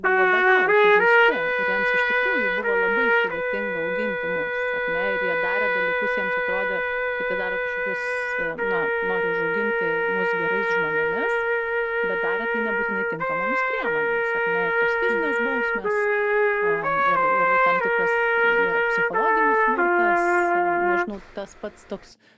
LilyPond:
\new Staff \with { instrumentName = "trumpet" } { \time 4/4 \tempo 4 = 91 fis'4 gis'8 ais'8 b'2 | ais'4 b'2.~ | b'1~ | b'4 ais'2.~ |
ais'1 | c''4 ais'2. | gis'4. cis''8 c''4 ais'4~ | ais'4 a'4 f'2 | }